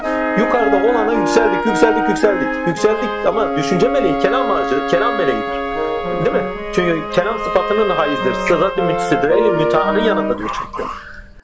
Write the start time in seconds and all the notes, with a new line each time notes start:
0.00 C4 D#4 G#4 D#5
0.55 C#4 F5
0.83 D#4 F#5
1.07 D4 F4 A#4 G#5
1.64 D#4 F#5
2.17 C4 G#4 G#5
2.74 G#3 G#4 C5
3.28 C#4 C#5 F5
5.46 C#3
5.74 D#3
6.02 F3
6.31 F#3
6.54 G#3 D#5
7.08 C5
8.19 F#3
8.74 F3 A4 F5
9.26 A#3 F4 A#4 D5
9.82 G3 D#4 D#5